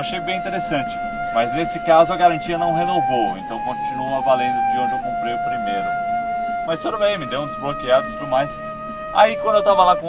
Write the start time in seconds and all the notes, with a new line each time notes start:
0.00 F5
2.52 G5
3.36 G#5
4.19 G5
5.01 F5
6.67 D#5
9.18 D5